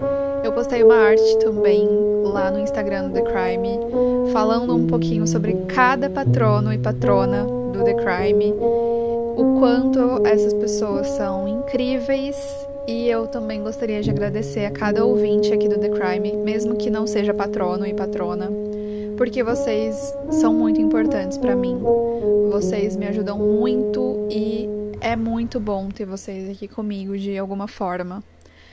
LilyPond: \new Staff \with { instrumentName = "tuba" } { \time 4/4 \tempo 4 = 77 cis'4 a4 gis4 cis'4 | ais4 b4 e4 fis4 | b,4 b4 ais8 gis8 ais4 | c'4 gis4 cis'2~ |
cis'2 cis4 gis4~ | gis1~ | gis4 cis'4 dis'4 cis'8 b8 | ais8 gis8 fis4 gis2 | }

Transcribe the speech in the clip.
Eu postei uma arte também lá no Instagram do The Crime, falando um pouquinho sobre cada patrono e patrona do The Crime o quanto essas pessoas são incríveis e eu também gostaria de agradecer a cada ouvinte aqui do The Crime, mesmo que não seja patrono e patrona, porque vocês são muito importantes para mim. Vocês me ajudam muito e é muito bom ter vocês aqui comigo de alguma forma.